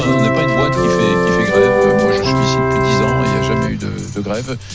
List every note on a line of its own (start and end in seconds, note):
0.00 0.74 C3
0.00 1.47 C4
0.00 0.74 E4
0.00 0.75 E5
0.74 1.48 F3
0.74 1.48 A4
0.74 2.24 D5
1.47 2.23 G3
1.47 2.21 B3
1.47 3.70 G4
2.23 3.71 C3
2.23 3.71 E4
2.23 3.73 C5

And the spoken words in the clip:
n'est pas une boîte qui fait grève. Euh, Moi, je suis ici depuis 10 ans et il n'y a jamais eu de, grève